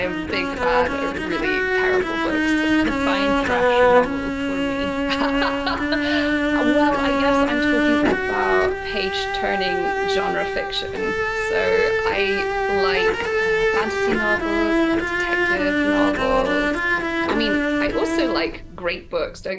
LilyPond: \new Staff \with { instrumentName = "cello" } { \time 4/4 \tempo 4 = 104 dis'8 cis'8 b8 cis'8 dis'16 e'16 fis'4 e'8 | dis'4 cis'4 b4 cis'4~ | cis'2 d'2 | cis'4 d'4 fis'4 g'4~ |
g'2. a'4~ | a'4 g'4. a'16 ais'16 a'4 | g'8 f'8 e'4 f'4 d'4 | c'8 d'8 f'8 e'8 d'4 e'4 | }